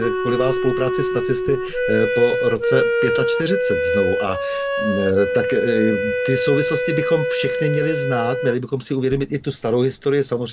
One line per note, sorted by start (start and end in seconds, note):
0.00 1.71 F#4
1.71 2.57 B4
2.58 3.44 A#4
3.45 4.28 B4
4.28 5.13 C#5
5.13 8.56 B4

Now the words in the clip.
kvůli vás spolupráci s nacisty po roce 45 znovu. A tak ty souvislosti bychom všechny měli znát, měli bychom si uvědomit i tu starou historii, samozřejmě